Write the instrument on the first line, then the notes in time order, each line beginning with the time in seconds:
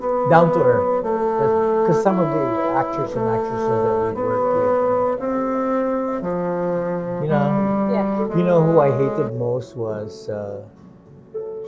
bassoon
0.00 B3
1.03 A3
2.05 E4
3.14 A3
4.14 B3
5.19 C4
6.21 F3
7.28 G3
8.28 G#3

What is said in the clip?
Down to earth. That's because some of the actors and actresses that we worked with are, you know, Yeah. you know who I hated most was uh,